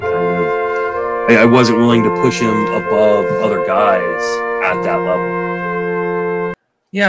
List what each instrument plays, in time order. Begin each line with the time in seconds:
0.00 tuba A3, trombone F4, horn C5, trumpet F5
0.92 tuba A#3, trumpet D5
1.42 horn A#4
1.86 tuba F3, horn A4, trumpet C5
2.35 horn A#4
2.83 tuba A3, horn C5
3.74 tuba A#3, trumpet D5
4.20 horn A#4
4.69 tuba F3, trumpet C5
5.62 horn A4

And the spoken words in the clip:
kind of I, I wasn't willing to push him above other guys at that level. Yeah,